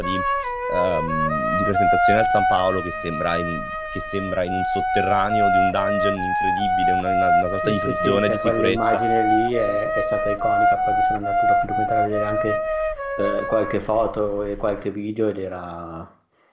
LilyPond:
\new Staff \with { instrumentName = "flute" } { \time 4/4 \tempo 4 = 139 cis''4 b'4. cis''8 dis''4 | f''4 fis''4 dis''2~ | dis''2~ dis''16 fis''4.~ fis''16~ | fis''16 f''4 dis''4 gis''4 fis''8.~ |
fis''16 f''4 dis''2~ dis''8.~ | dis''16 f''8 fis''4~ fis''16 dis''2 | f''4 fis''4 f''4 fis''8 f''8 | dis''2 cis''2 | }